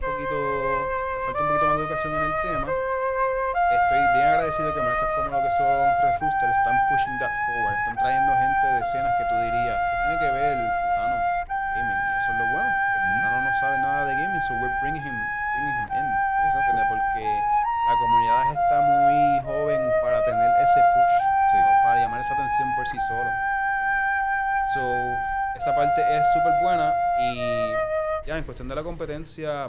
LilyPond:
\new Staff \with { instrumentName = "flute" } { \time 4/4 \tempo 4 = 68 c''4. d''8 dis''4 c''4 | f''4 dis''4 f''4 g''4 | gis''4 g''4 f''2~ | f''4 g''2.~ |
g''4 gis''4 g''4. gis''8 | ais''4 f''4 dis''4 f''4 | g''4 gis''4 g''2~ | g''4 f''2 dis''4 | }